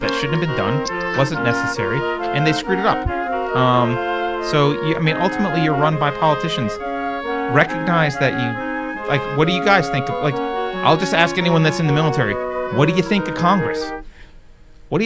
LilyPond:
<<
  \new Staff \with { instrumentName = "flute" } { \time 4/4 \tempo 4 = 137 cis''4 c''2 ais'4 | cis''8 dis''8 f''4 fis''4 f''4 | dis''4 f''4 dis''8 cis''4 dis''8 | fis''8 f''4 dis''2 f''8~ |
f''8 fis''4 gis''8 fis''8 f''8 fis''8 gis''8~ | gis''4. f''2 fis''8~ | fis''8 gis''4. ais''8 gis''8 fis''4 | dis''4 cis''4 b'4 ais'4 | }
  \new Staff \with { instrumentName = "oboe" } { \time 4/4 c''8 ais'4. a'4 f'4 | ais'4 c''4 ais'4 gis'8 ais'8~ | ais'8 c''2 ais'4 gis'8~ | gis'4 ais'8 c''2 cis''8~ |
cis''4. gis'2~ gis'8~ | gis'8 c''4 cis''2~ cis''8~ | cis''1~ | cis''8 b'4 ais'4 gis'4 g'8 | }
  \new Staff \with { instrumentName = "clarinet" } { \time 4/4 cis'8 f'8 fis'8 c'8 f'8 dis'8 cis'4 | f'4. dis'8 cis'8 dis'8 f'8 fis'8~ | fis'8 f'2. dis'8~ | dis'8 f'8 fis'8 gis'2~ gis'8~ |
gis'8 cis'4 dis'4 cis'4 dis'8~ | dis'8 gis'2. cis'8 | fis'4. f'8 fis'8 f'8 fis'4~ | fis'4.~ fis'16 e'16 dis'2 | }
  \new Staff \with { instrumentName = "bassoon" } { \time 4/4 ais4 dis4 f4 ais,4 | ais4 a4 ais8 c'8 cis'8 c'8 | ais8 a2 ais4 c'8~ | c'8 cis'4 gis2 cis'8~ |
cis'8 ais4 c'4 cis'4 c'8~ | c'8 gis4 cis'4. b8 ais8~ | ais8 fis8 cis'4 fis4 ais4 | b4 fis4 gis4 dis4 | }
>>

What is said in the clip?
that shouldn't have been done, wasn't necessary, and they screwed it up. Um, so, you, I mean, ultimately, you're run by politicians. Recognize that you, like, what do you guys think of? Like, I'll just ask anyone that's in the military, what do you think of Congress? What do